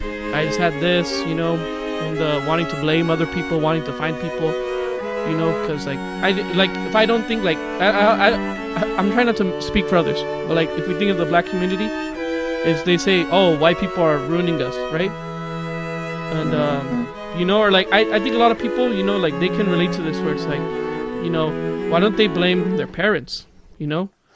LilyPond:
<<
  \new Staff \with { instrumentName = "violin" } { \time 4/4 \tempo 4 = 84 c''4 cis''4 dis''4 e''4 | fis''4 dis''2 e''4 | fis''2. e''4~ | e''4 d''2. |
a''4 g''4 fis''4 e''4 | dis''4 e''2. | dis''4 cis''4 b'4 cis''4 | a'2 gis'4 fis'8 gis'16 a'16 | }
  \new Staff \with { instrumentName = "violin" } { \time 4/4 gis'4. g'16 gis'2~ gis'16 | fis'2 b'2 | ais'2 b'2 | a'1 |
dis''4 b'4 cis''2 | b'1~ | b'4 a'4 gis'8 fis'8 gis'4 | fis'2 e'2 | }
  \new Staff \with { instrumentName = "viola" } { \time 4/4 dis'4 cis'4 dis'4 cis'4~ | cis'4 b4 fis'4 gis'4 | cis'2 d'2 | cis'4 fis'2.~ |
fis'4 e'4 cis'4 fis'4~ | fis'4 gis'2.~ | gis'4 e'4 f'8 fis'8 cis'4~ | cis'4 b2 cis'8 a8 | }
  \new Staff \with { instrumentName = "cello" } { \time 4/4 gis4 ais4 c'4 cis'4 | ais4 b4. ais8 gis4 | fis2 b8 a8 g4 | a4 d2 d'4 |
dis'4 e'4 ais2 | b4 e2. | gis4 a4 d'4 f4 | fis8 e8 dis8 b,8 e8 fis8 a8 fis8 | }
>>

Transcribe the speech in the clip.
I just had this you know and uh, wanting to blame other people wanting to find people you know because like I like if i don't think like I, I i i'm trying not to speak for others but like if we think of the black community if they say oh white people are ruining us right? And um Mhm. You know or like I, I think a lot of people you know like they can relate to this where it's like you know why don't they blame their parents you know